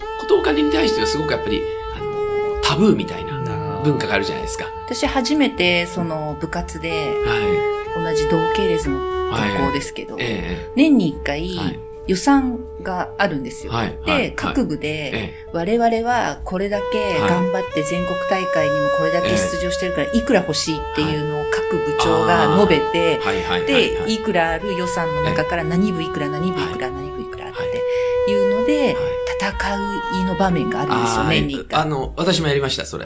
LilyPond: \new Staff \with { instrumentName = "violin" } { \time 4/4 \tempo 4 = 61 a'2 gis'4 a'4~ | a'2. gis'4 | a'4 fis'8 b'8 a'2~ | a'1~ |
a'4 b'4 cis''2~ | cis''4 a'2.~ | a'4 b'4 fis'2 | b'2 ais'4 fis'4 | }